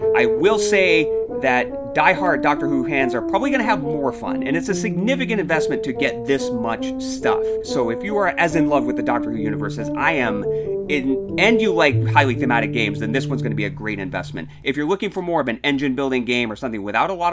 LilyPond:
\new Staff \with { instrumentName = "tuba" } { \time 4/4 \tempo 4 = 141 a4 gis4 a4 b4 | cis'4 d'4 e'4 f'8 e'8 | d'8 c'8 ais4 c'4 f4~ | f4 a4 ais4 b4 |
c'4 a4 b4 cis'4 | d'2 d4 d'8 cis'8 | b8 a8 g8 fis8 g8 e8 a4 | a,4 d2. | }